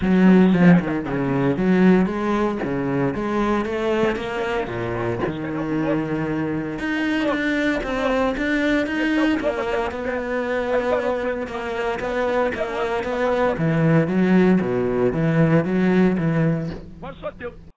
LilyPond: \new Staff \with { instrumentName = "cello" } { \time 4/4 \tempo 4 = 115 fis4 f8 dis8 cis4 fis4 | gis4 cis4 gis4 a4 | ais4 ais,4 dis2~ | dis4 dis'4 d'4 c'4 |
d'4 dis'4 ais4 b4~ | b2 ais4 b4 | ais4 b4 e4 fis4 | b,4 e4 fis4 e4 | }